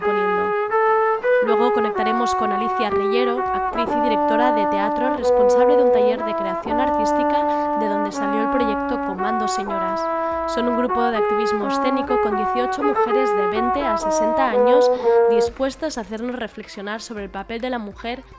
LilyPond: \new Staff \with { instrumentName = "trombone" } { \time 4/4 \tempo 4 = 124 gis'4. a'4 b'8 gis'4 | fis'2 g'4 fis'8. e'16 | d'2~ d'8. b4~ b16~ | b8. e'4 d'2~ d'16~ |
d'8. cis'2~ cis'16 fis'4 | e'2~ e'8 fis'8 gis'4 | cis'4 gis'8 fis'4 gis'16 a'16 gis'4 | fis'8 e'8 dis'4 b4 ais4 | }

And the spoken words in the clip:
poniendo. Luego conectaremos con Alicia Reyero, actriz y directora de teatro responsable de un taller de creación artística de donde salió el proyecto Comando Señoras. Son un grupo de activismo escénico con 18 mujeres de 20 a 60 años dispuestas a hacernos reflexionar sobre el papel de la mujer